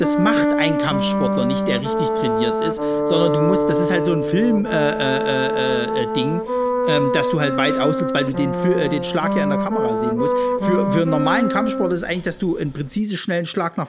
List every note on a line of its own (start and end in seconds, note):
0.00 0.89 D4
0.89 1.82 G3
1.83 2.75 A3
2.76 4.60 D3
4.63 6.45 A3
6.45 7.37 B3
7.37 8.29 C4
8.32 9.21 F3
9.21 9.67 G3
9.68 10.15 A3
10.15 10.59 B3
10.59 11.03 G3
11.03 11.95 C4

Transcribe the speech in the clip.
das macht ein Kampfsportler nicht, der richtig trainiert ist, sondern du musst, das ist halt so ein Film-Ding, äh, äh, äh, äh ähm, dass du halt weit ausholst, weil du den, für, äh, den Schlag ja in der Kamera sehen musst. Für, für einen normalen Kampfsport ist es eigentlich, dass du einen präzise schnellen Schlag nach